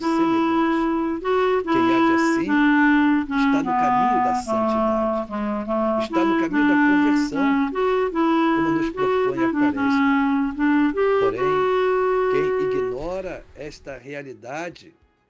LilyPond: \new Staff \with { instrumentName = "clarinet" } { \time 4/4 \tempo 4 = 148 e'2. fis'4 | e'2 d'2 | cis'4 b2 a4~ | a4 gis4 a4 e'4 |
d'2 cis'4 fis'4 | e'2 fis'4 e'8 d'8 | cis'2 d'4 g'4 | fis'1 | }